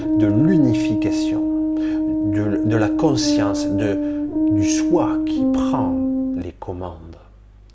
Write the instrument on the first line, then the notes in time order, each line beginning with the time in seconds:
tuba
0.00 D#4
3.21 D4
4.31 D#4
5.35 C4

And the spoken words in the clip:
de l'unification, de, la conscience, de, du soi qui prend les commandes.